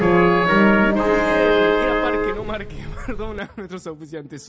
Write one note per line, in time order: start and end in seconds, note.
0.00 0.47 F3
0.00 0.44 F4
0.00 0.47 G#4
0.00 0.94 C#5
0.44 0.95 G3
0.44 2.31 D#4
0.44 0.94 A#4
0.94 2.36 G#3
0.94 2.39 G#4
0.94 2.35 C5